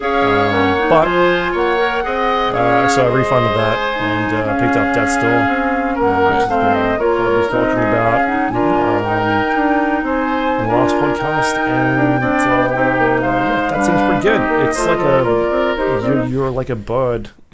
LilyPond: <<
  \new Staff \with { instrumentName = "flute" } { \time 4/4 \tempo 4 = 118 f''4 fis''4 gis''4 fis''4~ | fis''4 f''4 dis''4 gis''4~ | gis''8. f''2. fis''16~ | fis''8. f''8 dis''8 cis''4 dis''4 f''16~ |
f''16 fis''8 gis''4 g''2 gis''16~ | gis''2 g''2~ | g''2 f''2 | dis''2 d''4 c''8 d''16 dis''16 | }
  \new Staff \with { instrumentName = "oboe" } { \time 4/4 cis''2 c''4 cis''4 | dis''4 cis''4 c''2~ | c''8. gis'2. ais'16~ | ais'8. c''4 ais'4. gis'8.~ |
gis'8. ais'2. c''16~ | c''4 ais'2. | d''4 g'4 c''4 b'4 | g'4 c''8 a'8 ais'2 | }
  \new Staff \with { instrumentName = "clarinet" } { \time 4/4 gis'4 cis'8 dis'8 f'4. ais'8 | gis'2.~ gis'8. dis'16~ | dis'8. cis'2.~ cis'16~ | cis'8. c'4 f'4 dis'4 cis'16~ |
cis'16 dis'8 f'4 dis'2~ dis'16~ | dis'4 f'4 dis'2 | d'4 dis'2 d'4 | dis'4 f'2 g'8 dis'8 | }
  \new Staff \with { instrumentName = "bassoon" } { \time 4/4 cis'4 ais4 f4 ais4 | c'4 cis'4 gis2~ | gis8. cis'2 c'4 ais16~ | ais8. a4 ais4 c'4 cis'16~ |
cis'8. d'4 dis'4 d'4 c'16~ | c'4 d'4 dis'4. d'8 | c'8 b8 c'8 ais8 gis4 g4 | c'8 ais8 a8 f8 ais8 c'8 dis'8 c'8 | }
>>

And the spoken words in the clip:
Um, but uh, so I refunded that and uh, picked up Death's Door, uh, oh, which oh, yeah. is game Club was talking about mm-hmm. um, on the last podcast, and uh, yeah, that seems pretty good. It's like a you're you're like a bird